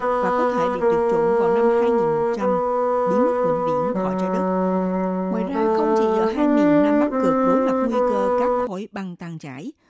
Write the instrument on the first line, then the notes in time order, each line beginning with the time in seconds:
bassoon
0.00 B3
0.80 A#3
2.38 B3
3.93 F#3
5.53 A3
6.35 D4
7.10 C4
7.90 B3